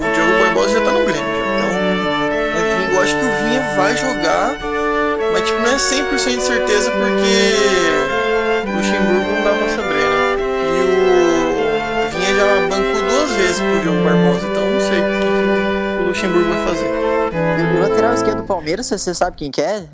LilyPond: <<
  \new Staff \with { instrumentName = "violin" } { \time 4/4 \tempo 4 = 104 cis''4 b'4 cis''4 d''4 | e''4 fis''2.~ | fis''4 e''4 fis''4 d''4~ | d''4 e''4 f''4 g''4~ |
g''4 f''4 e''2 | f''4 g''4 e''4 f''8 e''8 | d''1 | e''4 c''4 b'8 a'4. | }
  \new Staff \with { instrumentName = "oboe" } { \time 4/4 a'4 b'4 a'2~ | a'1 | d''4 cis''2 b'4~ | b'4 c''2 b'4 |
c''4 d''4 c''2~ | c''4 d''4 c''2~ | c''4 b'2.~ | b'4. a'8 gis'4 e'4 | }
  \new Staff \with { instrumentName = "horn" } { \time 4/4 e'2. d'4~ | d'8 cis'8 d'2. | a'2 fis'2 | g'2 a'4 d'4~ |
d'4 g'2. | a'4 g'2 f'8 g'8 | a'4 g'2. | e'2 d'8 c'4. | }
  \new Staff \with { instrumentName = "cello" } { \time 4/4 a4 gis4 a8 g8 fis8 d8 | a4 d2. | d'4 a4 ais4 b4 | g4 c'8 b8 a4 g4 |
a4 b4 c'4 b4 | a4 b4 c'8 b8 a8 g8 | f4 g2. | gis4 a4 e4 a,4 | }
>>